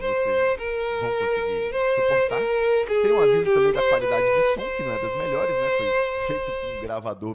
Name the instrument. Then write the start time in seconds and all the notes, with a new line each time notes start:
violin
0.00 C5
0.58 A#4
1.72 C5
2.29 A#4
2.88 G#4
3.45 G4
3.74 C5
4.00 B4
4.57 C5